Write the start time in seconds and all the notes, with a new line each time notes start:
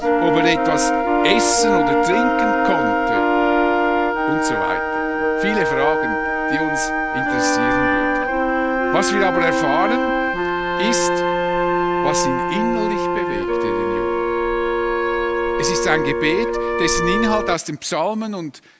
0.00 A#3 D4 A#4 F5
0.53 C4 D#4
1.03 D4 F4
1.55 A#3 D4
2.07 C4 D#4
3.11 D4 F4
4.14 D#4 G5
5.19 D#3
6.23 D#4
7.22 B3 D4 D5
8.25 C4 E4 C5
8.78 F4
9.29 E4
10.32 F3 F4 A5
13.43 A#3 C#5 A#5
16.52 D5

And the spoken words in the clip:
ob er etwas essen oder trinken konnte und so weiter. Viele Fragen, die uns interessieren würden. Was wir aber erfahren, ist, was ihn innerlich bewegte, den Jona. Es ist ein Gebet, dessen Inhalt aus den Psalmen und